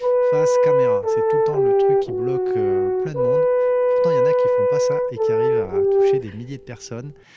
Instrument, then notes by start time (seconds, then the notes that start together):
horn
0.00 B4
1.03 A4
1.54 G4
2.07 F#4
3.14 B4
5.16 A4
5.71 G4